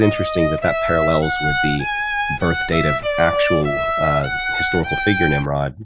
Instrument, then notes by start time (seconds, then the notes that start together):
violin
0.00 D#5
0.61 E5
1.21 F#5
1.79 G#5
2.40 F#5
2.71 E5
3.02 D5
3.64 E5
4.23 F#5
4.83 G5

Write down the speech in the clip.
interesting that that parallels with the birth date of actual uh, historical figure Nimrod,